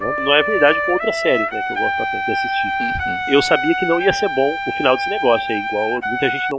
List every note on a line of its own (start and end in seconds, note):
0.00 1.00 D5
1.00 1.50 E5
1.51 1.75 F#5
1.75 2.99 G5
2.99 3.99 F#5
3.99 5.99 G5
6.01 6.51 F#5